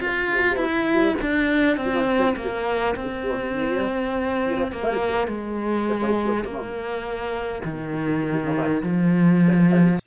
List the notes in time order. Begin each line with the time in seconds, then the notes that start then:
0.00 F4
0.56 E4
1.21 D4
1.76 C4
2.36 A#3
2.95 C4
4.72 A#3
5.27 G#3
6.44 A#3
7.64 D#3
8.82 F3